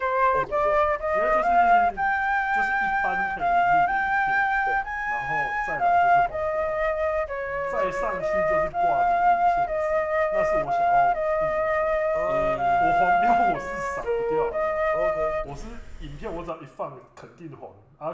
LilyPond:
\new Staff \with { instrumentName = "flute" } { \time 4/4 \tempo 4 = 124 c''4 d''4 dis''4 f''4 | g''2. f''4 | g''2 gis''2 | f''4 dis''2 cis''4~ |
cis''4 dis''4 f''2 | dis''2 f''4 dis''4~ | dis''2 f''2 | cis''4 ais'4 dis''2 | }